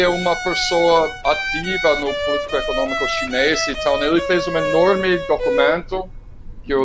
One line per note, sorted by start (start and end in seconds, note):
0.00 1.23 F#5
1.24 1.63 G5
1.63 2.04 F#5
2.06 2.47 D5
2.48 2.88 D#5
2.88 3.29 E5
3.30 3.51 F#5
3.52 3.72 E5
3.74 4.15 D#5
4.16 5.38 C#5
5.38 5.79 B4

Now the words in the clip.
é uma pessoa ativa no político econômico chinês, então ele fez um enorme documento que eu